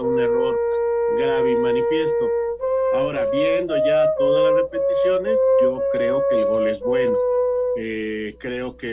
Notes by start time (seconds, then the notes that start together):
0.00 A#4
2.59 C5
3.12 C#5
3.68 D#5
4.16 C5
4.71 C#5
5.24 C5
5.74 C#5
6.81 B4